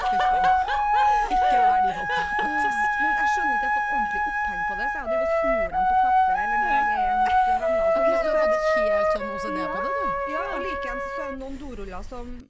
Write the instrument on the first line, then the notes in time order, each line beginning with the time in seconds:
flute
0.00 F#5
0.63 G#5
1.27 F#5
1.90 G#5
5.05 E5
5.71 F#5
6.34 G#5
6.95 F#5
7.60 E5
8.22 D#5
9.18 C#5